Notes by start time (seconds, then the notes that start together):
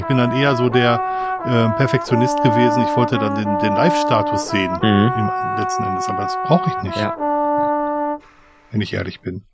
0.00 E4
0.71 F#4
1.39 E4
2.09 D4
3.11 C#4
3.43 D4
4.48 E4
4.81 F#4
6.86 E4
7.17 D4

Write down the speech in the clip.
Ich bin dann eher so der äh, Perfektionist gewesen. Ich wollte dann den, den Live-Status sehen, mhm. im, letzten Endes, aber das brauche ich nicht. Ja. ja. Wenn ich ehrlich bin.